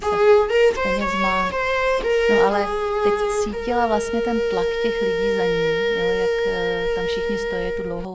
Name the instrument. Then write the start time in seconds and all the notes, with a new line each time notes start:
viola
0.02 G#4
0.49 A#4
0.75 C5
1.00 C#5
1.51 C5
2.03 A#4
2.50 G#4
3.52 A#4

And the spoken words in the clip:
se s penězma. No ale teď cítila vlastně ten tlak těch lidí za ní, jo, jak uh, tam všichni stojí tu dlouhou